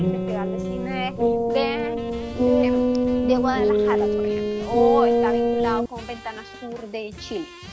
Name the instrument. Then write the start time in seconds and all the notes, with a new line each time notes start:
tuba
0.00 F#3
1.18 A#3
2.37 B3
3.54 G#3
4.72 A#3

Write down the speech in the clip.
el Festival de Cine de, de, Guadalajara, por ejemplo, o está vinculado con Ventana Sur de Chile.